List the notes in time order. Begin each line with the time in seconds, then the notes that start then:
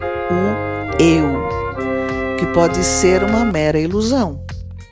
0.00 F4 G#4 C5 F5
0.46 D#4
0.87 C#4 G4 A#4
1.33 F4
1.74 C4 G4 C5 E5
2.64 G#4 F5